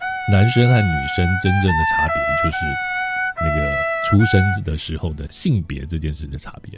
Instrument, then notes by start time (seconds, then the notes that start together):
trumpet
0.00 F#5
1.45 G5
1.67 A5
2.08 E5
2.51 F#5
3.36 E5
4.18 F#5